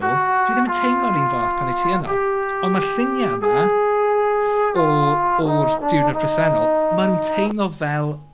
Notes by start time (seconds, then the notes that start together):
0.01 F#4
0.67 F4
2.06 G4
3.41 G#4
4.75 F4
5.46 D#4
5.80 D4
6.13 D#4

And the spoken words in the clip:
ôl, dwi ddim yn teimlo'r un fath pan i ti yno. Ond mae'r lluniau yma, o, o'r diwrnod presennol, maen nhw'n teimlo fel